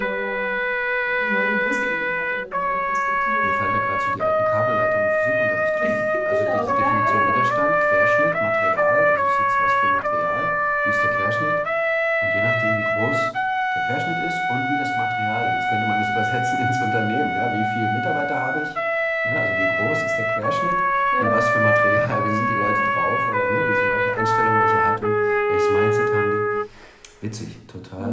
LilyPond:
\new Staff \with { instrumentName = "trumpet" } { \time 4/4 \tempo 4 = 72 b'2. cis''4~ | cis''4 dis''2. | cis''4 d''4 e''8 d''8 cis''4 | d''2 e''2 |
fis''1~ | fis''2~ fis''8 e''4.~ | e''8 cis''4 d''4 cis''4. | b'4 a'4 gis'2 | }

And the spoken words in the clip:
neue, einen neuen Impuls gegeben hat und eine neue Perspektive. Mir fallen da gerade so die alten Kabelleitungen im Physikunterricht ein. Also genau, diese Definition ja, ja, genau. Widerstand, Querschnitt, Material, also ist jetzt was für Material, wie ist der Querschnitt Und je nachdem, wie groß der Querschnitt ist und wie das Material, jetzt könnte man das übersetzen ins Unternehmen, ja, wie viele Mitarbeiter habe ich, ne, also wie groß ist der Querschnitt ja. und was für Material, wie sind die Leute drauf oder ne, wie sind, welche Einstellung, welche Haltung, welches Mindset haben die. Witzig, total